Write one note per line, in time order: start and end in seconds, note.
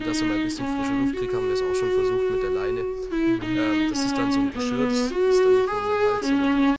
0.00 0.55 D#4
0.58 1.13 C#4
1.13 3.11 F#4
3.11 3.39 E4
3.42 3.93 D#4
3.93 4.49 C#4
4.55 5.10 B3
5.10 5.67 F#4
5.67 6.21 G#4
6.21 6.76 C#4